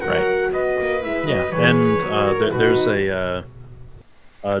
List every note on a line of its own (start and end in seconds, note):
0.00 0.51 F#3
0.00 1.01 F#4
0.00 0.50 A#4
0.00 0.50 F#5
0.51 0.76 B3
0.51 2.25 B4
0.51 1.02 D#5
0.79 1.04 A#3
1.01 1.27 G#3
1.01 1.24 E4
1.01 1.26 E5
1.24 1.52 F#3
1.24 1.49 F#4
1.24 1.51 D#5
1.51 2.00 E3
1.51 2.03 G#4
1.51 2.50 C#5
2.00 2.50 F#3
2.00 2.40 F#4
2.25 2.50 A#4
2.41 2.52 E4
2.50 3.01 B2
2.50 3.02 D#4
2.50 3.00 F#4
2.50 3.00 B4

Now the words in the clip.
right? Yeah, and uh, there, there's a uh, uh,